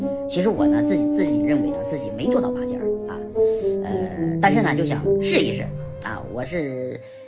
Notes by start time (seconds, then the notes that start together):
0.00 C#4
0.56 D4
1.65 C#4
2.24 B3
2.79 G#3
3.34 A3
3.61 G3
3.90 F#3
4.17 E3
4.44 D3
5.03 G3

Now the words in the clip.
其实我呢自己自己认为呢自己没做到拔尖儿啊，呃，但是呢就想试一试啊，我是